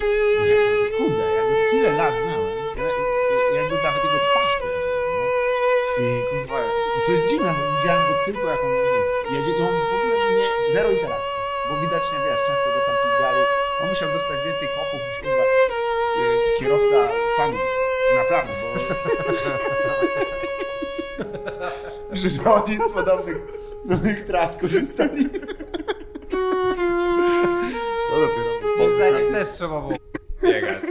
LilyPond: \new Staff \with { instrumentName = "violin" } { \time 4/4 \tempo 4 = 65 gis'4 a'2 b'4 | cis''4 b'2 ais'4 | cis''4 b'4 ais'2 | cis''1~ |
cis''8 c''8 ais'4 gis'8 ais'8 c''4 | cis''2. gis'4~ | gis'1~ | gis'8 fis'8 f'4 ais'4 gis'4 | }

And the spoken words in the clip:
bo jak mówię, kurde, ja go tyle lat znałem, na- jakby nawet jego twarz kojarzyłem, nie? I kurwa, co jest dziwne, bo widziałem go tylko jak on no, już jedzie i on w ogóle nie, zero interakcji, bo widocznie, wiesz, często go tam pizgali, on musiał dostać więcej kopów niż kurwa e, kierowca Family Frost, naprawdę, bo że oni z podobnych nowych tras korzystali. To dopiero był pomysł za na nim też trzeba było biegać.